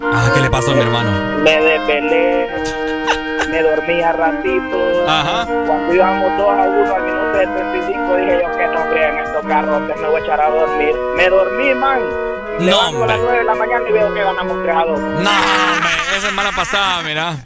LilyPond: <<
  \new Staff \with { instrumentName = "flute" } { \time 4/4 \tempo 4 = 121 ais'8 c''8 d''4 dis''4 f''4~ | f''4 g''2.~ | g''2 f''2 | g''4 f''4 dis''4 f''4~ |
f''4 dis''2.~ | dis''4 fis''4 dis''2~ | dis''4 e''4 fis''8 e''8 dis''4 | cis''2 dis''4 b'4 | }
  \new Staff \with { instrumentName = "oboe" } { \time 4/4 f'4 ais'2 c''4 | ais'1~ | ais'4 c''2 ais'4~ | ais'4. gis'8 fis'4 b'4 |
ais'8 gis'8 g'2 ais'4 | b'4 cis''4 b'2~ | b'2 cis''4. b'8~ | b'2 ais'4 gis'4 | }
  \new Staff \with { instrumentName = "clarinet" } { \time 4/4 d'8 dis'8 f'4 dis'2 | d'4 dis'2.~ | dis'2. d'4 | dis'4 d'4 dis'2 |
d'4 ais2 dis'4 | gis'4 fis'2.~ | fis'4 gis'4 fis'2 | gis'4 fis'4 dis'2 | }
  \new Staff \with { instrumentName = "bassoon" } { \time 4/4 ais4. a8 g4 gis4 | ais4 dis2 dis'4~ | dis'8 d'8 c'8 ais8 gis8 f8 ais8 gis8 | g8 gis8 ais4 b8 ais8 gis4 |
ais4 dis2 g4 | gis4 ais4 b2 | ais4 gis4 ais4 b4 | f4 fis4 g4 gis4 | }
>>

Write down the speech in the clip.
Ah, ¿qué le pasó a mi hermano? Me desvelé, me dormía ratitos. Ajá. Cuando íbamos 2 a 1 al minuto 75, dije yo que no en estos garrotes, me voy a echar a dormir. Me dormí, man. Me No, levanto a las hombre. 9 de la mañana y veo que ganamos 3 a 2. po. No, hombre, esa es mala pasada, mira.